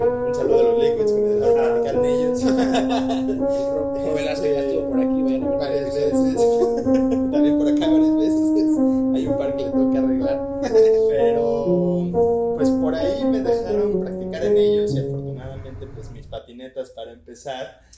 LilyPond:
\new Staff \with { instrumentName = "tuba" } { \time 4/4 \tempo 4 = 125 b4 ais4 gis4 ais4 | b4 c'2 cis'4~ | cis'2~ cis'16 c'4 cis'8.~ | cis'8. c'8 ais4 c'4 d'8.~ |
d'16 dis'2 c'4 cis'8.~ | cis'16 c'4 cis'4 a4 ais8.~ | ais16 f4 ais4 c'8. cis'8 c'8 | ais8 gis8 fis4 gis4 cis4 | }